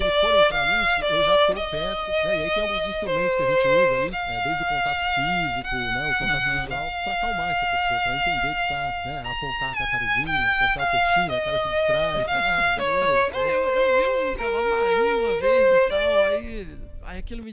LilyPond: \new Staff \with { instrumentName = "violin" } { \time 4/4 \tempo 4 = 117 d''4 f''4 d''4 dis''4~ | dis''2 c''2 | f''2. fis''4~ | fis''4 f''2.~ |
f''2 ais''4 gis''4 | g''4 f''4 dis''2 | f''4 cis''4 c''2 | ais'2 c''4 d''4 | }